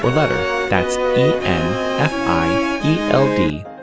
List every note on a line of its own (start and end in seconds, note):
0.00 0.68 A#3
0.00 2.10 F#4
0.00 0.70 C#5
0.00 0.72 F#5
0.68 1.37 B3
0.68 1.40 B4
0.74 1.41 D#5
1.40 2.11 C4
1.40 2.09 D#5
1.40 3.50 G#5
2.10 2.79 C#4
2.10 2.80 E4
2.10 2.80 C#5
2.79 3.49 G#3
2.79 3.50 D#4
2.79 3.13 D#5
3.13 3.48 C5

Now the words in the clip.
or letter. That's E N F I E L D